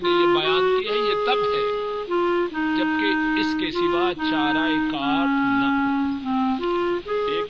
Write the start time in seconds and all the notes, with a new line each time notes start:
0.01 F4
0.41 F#4
0.83 G#4
2.07 F4
2.51 D#4
3.71 F4
4.16 D#4
4.97 C#4
6.21 C4
6.58 F4
7.05 G#4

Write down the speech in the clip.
نے یہ بیان کیا ہے، یہ تب ہے جبکہ اس کے سوا چارہ کاٹ نہ ہو۔ ایک